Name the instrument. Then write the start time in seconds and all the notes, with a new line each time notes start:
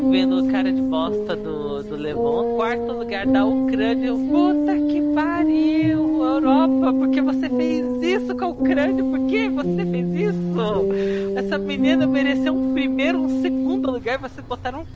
tuba
0.00 C4
1.04 G#3
2.14 A#3
3.23 C4
4.27 D4
5.35 D#4
6.42 C4
7.49 B3
8.59 C4
9.62 F3
10.73 G3
11.77 C4